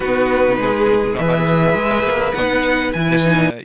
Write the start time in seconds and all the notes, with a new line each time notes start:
0.00 B3 D#4 F#4 B4
0.57 G#3 G#4
1.17 E3 G#4 B4 E5
1.74 G#3
2.03 A#3
2.33 B3 D#4 F#5
2.92 E3 E4 G#5
3.24 D#4